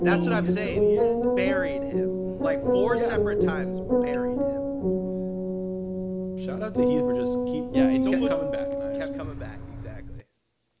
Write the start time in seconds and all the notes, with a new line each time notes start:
0.00 F3
0.46 F#3
0.74 G#3
0.96 A#3
1.21 B3
1.45 C#4
1.92 F#3
2.39 C#4
2.65 B3
2.89 A#3
3.14 G#3
3.39 F#3
3.89 B3
4.36 C#4
4.81 F#3
6.75 B3
7.74 C4
8.21 C#4